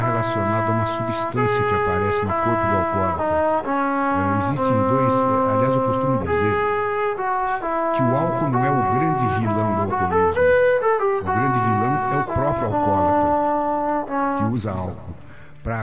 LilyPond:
\new Staff \with { instrumentName = "trombone" } { \time 4/4 \tempo 4 = 132 e'2. gis'4~ | gis'4 e'2 dis'4 | cis'2 c'2~ | c'4.~ c'16 gis'2 fis'16~ |
fis'8. e'2 fis'4~ fis'16~ | fis'8. e'4 fis'8 a'8 b'4 a'16~ | a'16 g'8 fis'2~ fis'16 e'4 | d'2. cis'4 | }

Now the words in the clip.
relacionado a uma substância que aparece no corpo do alcoólatra. É, existem dois. É, aliás, eu costumo dizer que o álcool não é o grande vilão do alcoolismo. O grande vilão é o próprio alcoólatra, que usa álcool. Para